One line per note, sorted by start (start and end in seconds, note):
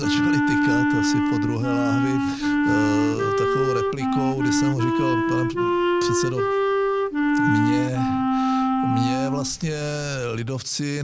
0.00 1.58 D4
1.58 2.37 C#4
2.38 3.16 D4
3.16 3.95 G4
3.95 4.35 C4
4.36 4.75 D4
4.75 5.53 E4
5.53 6.32 F4
6.34 7.11 G4
7.11 7.89 D4
7.92 9.50 C4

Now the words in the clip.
začali tykat asi po druhé láhvi takovou replikou, kdy jsem mu říkal, pane předsedo, mě, mě vlastně lidovci